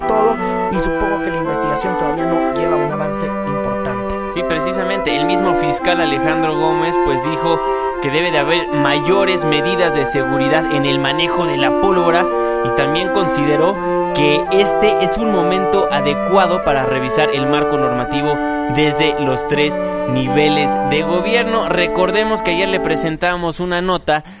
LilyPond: <<
  \new Staff \with { instrumentName = "flute" } { \time 4/4 \tempo 4 = 83 e''4 g''4 fis''4 e''4 | d''2 e''4 f''4 | g''4 a''4 ais''4 a''4~ | a''4 g''2 a''4~ |
a''4 g''2 a''4 | g''4 fis''4 e''2 | fis''2. d''4 | g''4 e''2. | }
  \new Staff \with { instrumentName = "flute" } { \time 4/4 g'8 a'8 b'4 c''8 a'8 g'8 a'8 | b'2 c''8 b'8 a'8 b'8 | c''1 | d''2 c''2 |
d''2 c''4. d''8 | e''4 d''2 cis''4 | d''4 a'2. | b'2 a'4. g'8 | }
  \new Staff \with { instrumentName = "viola" } { \time 4/4 b4 e'4. d'8 e'8 f'8 | g'2. f'4 | e'4 f'4 g'4 f'4~ | f'2 e'4 f'4~ |
f'2 e'4 f'4 | g'4 a'4 b'4 a'4~ | a'4 d'2.~ | d'2. cis'4 | }
  \new Staff \with { instrumentName = "bassoon" } { \time 4/4 e8 fis8 e4 a8 b8 c'4 | g2 c'4 d'4 | c'4 f'4 e'4 f'8 e'8 | d'8 c'8 ais4 c'4 f'8 e'8 |
d'8 c'8 ais4 c'4 f4 | e4 d4 g4 a4 | d4 d'4 d4 fis4 | g2 a2 | }
>>